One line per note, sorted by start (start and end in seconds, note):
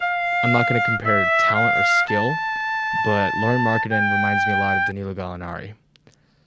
0.00 1.02 F5
1.03 1.54 E5
1.54 2.06 F5
2.07 3.88 A5
3.89 4.91 G5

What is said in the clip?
I'm not going to compare talent or skill, but Lauri Markkanen reminds me a lot of Danilo Gallinari.